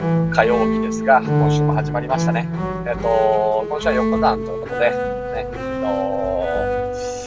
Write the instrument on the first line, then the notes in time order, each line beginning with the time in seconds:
double bass
0.00 E3
0.41 A3
1.25 D3
2.13 E3
2.56 F#3
3.00 G#3
3.81 A3
4.68 B3
5.56 C4
6.42 B3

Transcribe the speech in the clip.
火曜日ですが、今週も始まりましたね。えっ、ー、と、今週は4日間ということで、ね、えっ、ー、と、